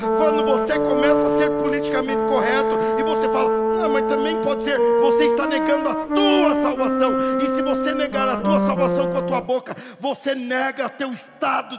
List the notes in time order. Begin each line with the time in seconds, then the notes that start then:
0.00 A3
0.69 D3
2.06 A3
4.75 A#3
5.39 D#4
6.08 D4
6.74 C4
8.11 G#3
8.42 G3
8.73 F3